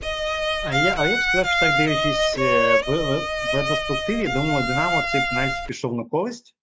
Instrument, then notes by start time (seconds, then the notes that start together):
violin
0.02 D#5
0.71 F5
0.96 F#5
1.43 F5
1.86 D#5
2.37 C#5
2.82 D#5
4.25 F5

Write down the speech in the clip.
А я а я б сказав, що так дивлячись е, в, в, в ретроспективі, думаю, Динамо цей пенальті пішов на користь.